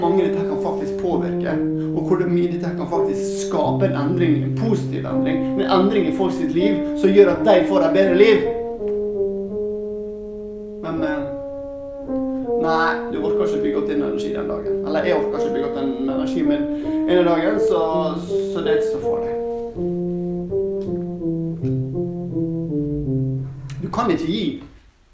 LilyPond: \new Staff \with { instrumentName = "tuba" } { \time 4/4 \tempo 4 = 82 g4. f8 dis4 f4 | g4 c2 c'4~ | c'4 d'4 dis'8 d'8 c'8 ais8 | gis8 g8 gis2 cis'4~ |
cis'8 c'8 ais4 gis2 | g8 gis8 ais4 c'8 d'8 dis'4 | a8 f8 g8 a8 ais4 f4 | g8 f8 e8 c8 f8 e8 d8 c8 | }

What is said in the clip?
mange dette kan faktisk påvirke. Og hvor mye dette kan faktisk skape en endring, en positiv endring. En endring i folks liv som gjør at de får et bedre liv. Men eh, Nei, du orker ikke bygge opp din energi den dagen. Eller jeg orker ikke bygge opp den energien min ene dagen, så, så det er ikke så farlig. Du kan ikke gi